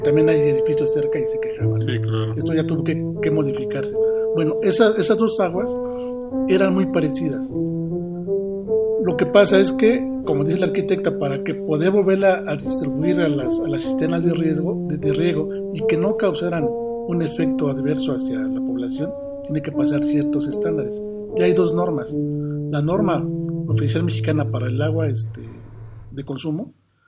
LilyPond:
\new Staff \with { instrumentName = "tuba" } { \time 4/4 \tempo 4 = 76 a2 a,4 e4 | gis4 a2 b4 | c'4. e8 f8 g8 a8 b8 | c'4 g2. |
c'8 d'8 e'8 c'8 f4 g4 | a4 ais4 c'2 | cis'4 d'4 gis4 a4 | d4 e4 a,2 | }